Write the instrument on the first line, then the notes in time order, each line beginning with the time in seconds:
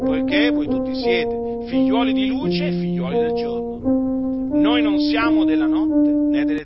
tuba
0.00 C4
0.29 D4
0.68 C4
1.01 A#3
1.72 C4
2.42 F3
3.11 A#3
3.84 C4
4.50 D4
5.21 D#4
5.89 D4